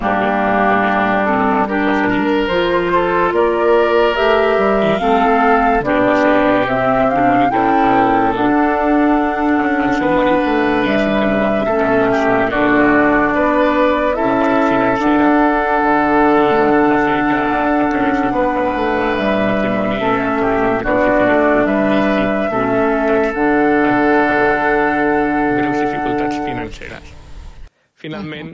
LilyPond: <<
  \new Staff \with { instrumentName = "flute" } { \time 4/4 \tempo 4 = 72 g'4. a'8 ais'4 c''4 | d''4 e''4 f''4 d''4 | e''8 f''8 g''4 fis''2~ | fis''4 e''2 d''4~ |
d''4 e''4 fis''2~ | fis''2. e''4~ | e''4 d''4 e''2 | fis''1 | }
  \new Staff \with { instrumentName = "oboe" } { \time 4/4 d'2 g'8 ais'4 a'8 | ais'2 a'4 g'4~ | g'4 a'2. | b'2 a'8 g'8 fis'4 |
b'4 a'2.~ | a'2 b'2 | a'8 g'8 fis'4 b'4 a'4~ | a'1 | }
  \new Staff \with { instrumentName = "clarinet" } { \time 4/4 ais4. c'8 d'4 f'4~ | f'4 g'4 c'4 d'4 | c'8 d'8 e'4 d'2~ | d'2 cis'4 d'4~ |
d'4 e'4 d'2~ | d'1 | cis'4 d'2 cis'4 | d'1 | }
  \new Staff \with { instrumentName = "bassoon" } { \time 4/4 g2. f4 | ais4 a8 g8 a4 b4 | c'4 cis'4 d'4. cis'8 | b8 a8 g4 a4 d4 |
b4 cis'4 d'4 d4~ | d4 d'8 cis'8 b8 a8 g4 | a4 b8 a8 g4 a4 | d1 | }
>>